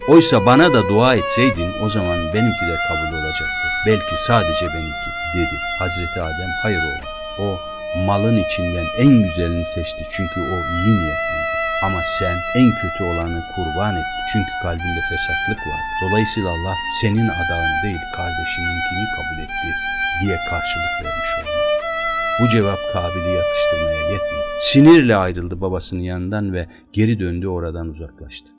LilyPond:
\new Staff \with { instrumentName = "violin" } { \time 4/4 \tempo 4 = 77 b'4. cis''8 dis''4 f''4 | fis''4 dis''4 f''2 | fis''4 dis''2.~ | dis''4 e''2.~ |
e''4 fis''2 g''4 | a''4 ais''4 g''4 fis''4~ | fis''4 g''4 f''4 e''8 d''8 | e''4 d''2. | }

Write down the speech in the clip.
Oysa bana da dua etseydin o zaman benimki de kabul olacaktı. Belki sadece benimki dedi. Hazreti Adem hayır oğlum. O malın içinden en güzelini seçti çünkü o iyi niyetliydi. Ama sen en kötü olanı kurban et çünkü kalbinde fesatlık var. Dolayısıyla Allah senin adağını değil kardeşininkini kabul etti diye karşılık vermiş olmalı. Bu cevap Kabil'i yatıştırmaya yetmedi. Sinirle ayrıldı babasının yanından ve geri döndü oradan uzaklaştı.